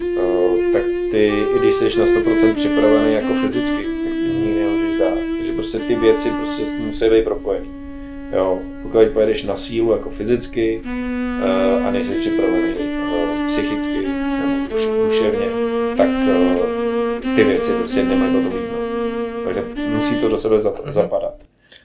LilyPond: \new Staff \with { instrumentName = "viola" } { \time 4/4 \tempo 4 = 94 f'2 g'4 f'8 e'8 | d'4 c'8 d'8 e'2~ | e'4 d'2 cis'4~ | cis'1~ |
cis'4 b2 e'4 | d'2 cis'4 a4 | ais4 c'4 ais4 c'8 ais8 | c'4 ais2 d'4 | }